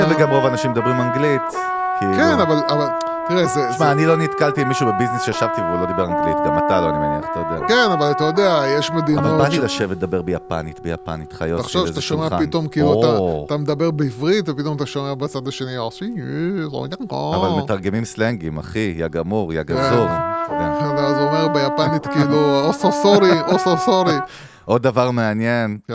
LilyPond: \new Staff \with { instrumentName = "trombone" } { \time 4/4 \tempo 4 = 79 dis'4 e'4 fis'4 e'4~ | e'8 fis'8 g'4 fis'4 e'4 | d'4. e'8 fis'4 e'4 | cis'4 fis'2.~ |
fis'1~ | fis'1~ | fis'2 e'4 d'4~ | d'4 cis'4 d'8 e'8 fis'4 | }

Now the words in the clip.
כן, וגם רוב האנשים מדברים אנגלית. כאילו... כן, אבל, אבל תראה, זה... תשמע, זה... אני לא נתקלתי עם מישהו בביזנס שישבתי והוא לא דיבר אנגלית, גם אתה לא, אני מניח, אתה יודע. כן, אבל אתה יודע, יש מדינות... אבל בא לי לשבת לדבר ביפנית, ביפנית, חיוסי, תחשוב באיזה שאתה שומע שולחן. פתאום, כאילו, או, אתה, אתה מדבר בעברית, ופתאום אתה שומע בצד השני, ארסי, אבל מתרגמים סלנגים, אחי, יא גמור, יא גזור, אתה יודע. אז הוא אומר ביפנית, כאילו, אוסו סורי, אוסו סורי. עוד דבר מעניין, כן.